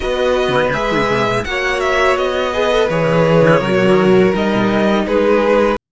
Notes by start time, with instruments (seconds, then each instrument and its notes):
0.00 cello B3, viola F#4, violin B4 D#5
0.72 cello G#3, viola G#4, violin E5
1.44 cello A#3, viola F#4, violin C#5 F#5
1.80 violin E5
2.16 cello B3, violin D#5
2.53 viola G#4, violin B4
2.71 viola A4
2.89 cello E3, viola G#4, violin C#5
3.59 cello F#3, viola F#4, violin A#4
4.33 cello G3, viola D#4, violin D#5
5.07 cello G#3, violin G#4 B4